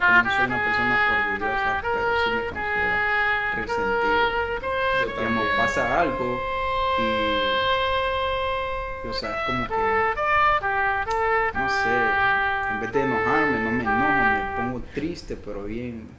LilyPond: \new Staff \with { instrumentName = "oboe" } { \time 4/4 \tempo 4 = 130 f'8 g'8 gis'2 g'4 | ais'4. gis'2~ gis'8 | ais'2 c''4 cis''4~ | cis''4 c''2.~ |
c''1 | e''4 a'4 d''4 g'4 | a'4 g'2. | a'2 g'2 | }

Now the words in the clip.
que no soy una persona orgullosa, pero sí me considero resentido. Yo también. Digamos, pasa algo y, y, o sea, es como que, no sé, en vez de enojarme, no me enojo, me pongo triste, pero bien,